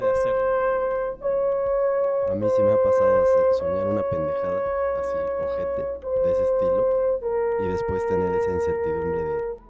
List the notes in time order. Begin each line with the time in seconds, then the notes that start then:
0.00 C5
1.21 C#5
2.41 C5
3.59 C#5
6.02 C5
7.22 A#4